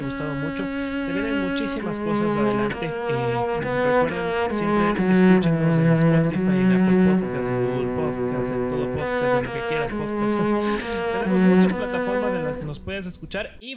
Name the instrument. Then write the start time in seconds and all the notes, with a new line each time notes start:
cello
0.00 C#4
1.80 G#3
2.73 A#3
3.63 B3
4.09 A#3
4.49 G#3
4.98 F#3
5.41 E3
6.34 F#3
7.22 B2
8.99 B3
9.44 A#3
9.90 G#3
10.80 A#3
11.24 F#3
11.71 B3